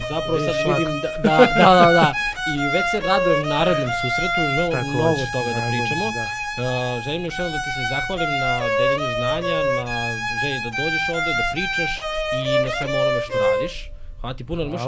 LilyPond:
\new Staff \with { instrumentName = "violin" } { \time 4/4 \tempo 4 = 140 dis''2. f''4 | fis''4 gis''8 fis''8 f''4 cis''4 | dis''4 f''2 gis''4~ | gis''1~ |
gis''4 fis''2 f''4 | cis''4 dis''4 cis''4 gis''4~ | gis''4 g''4 f''4 g''4 | dis''4 d''8 dis''16 f''16 d''4 c''4 | }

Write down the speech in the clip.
zapravo sad vidim da, da, da, da, da, i već se radujem narednom susretu i imamo mnogo toga da pričamo. Da. Uh, želim još jednom da ti se zahvalim na deljenju znanja, na želji da dođeš ovde, da pričaš i na svemu onome što radiš. Hvala ti puno, ali možeš